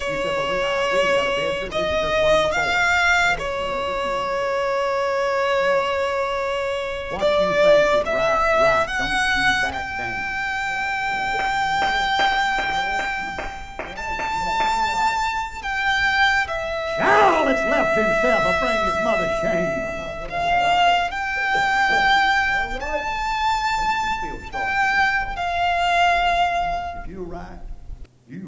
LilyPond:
\new Staff \with { instrumentName = "violin" } { \time 4/4 \tempo 4 = 71 cis''2 dis''4 f''4 | cis''1~ | cis''8 d''4 e''4 fis''4 g''8~ | g''1~ |
g''8 a''2 g''4 e''8~ | e''1 | f''4 g''2 a''4~ | a''4 g''4 f''2 | }